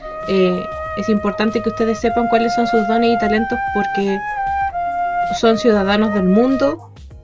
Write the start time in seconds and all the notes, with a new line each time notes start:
0.00 D#5
2.02 F5
3.35 G5
4.06 G#5
4.37 G5
4.71 F5
5.40 D#5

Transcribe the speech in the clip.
Eh, es importante que ustedes sepan cuáles son sus dones y talentos porque son ciudadanos del mundo.